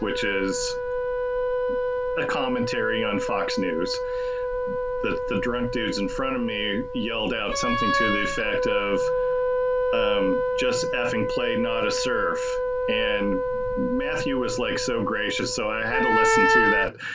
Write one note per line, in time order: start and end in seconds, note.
0.00 7.50 B4
7.50 8.43 C#5
8.43 15.92 B4
15.92 16.85 A4